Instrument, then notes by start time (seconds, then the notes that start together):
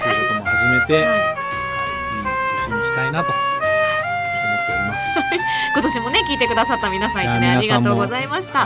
trumpet
0.00 D#5
0.44 F5
0.90 D#5
1.35 C#5
2.24 C5
2.70 A#4
3.15 C#5
3.60 D#5
4.02 F5
4.91 G5
5.37 A5
5.81 A#5
7.15 G5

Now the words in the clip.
仕事も始めて、 はい、はい、いい年にしたいなと思っております。今年もね聞いてくださった皆さん一年ありがとうございました。